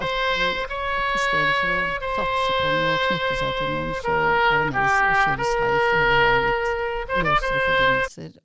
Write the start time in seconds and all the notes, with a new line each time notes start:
0.00 C5
0.69 C#5
2.00 C5
4.03 A#4
4.73 G4
5.37 A#4
7.08 C5
7.23 D5
7.41 C5